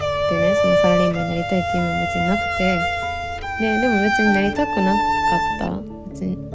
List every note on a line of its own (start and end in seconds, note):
0.00 1.13 D5
1.14 3.41 F5
3.41 4.54 G5
4.55 5.68 A5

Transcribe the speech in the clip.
てねそのサラリーマンになりたいっていう夢も別になくてででも別になりたくなかった別に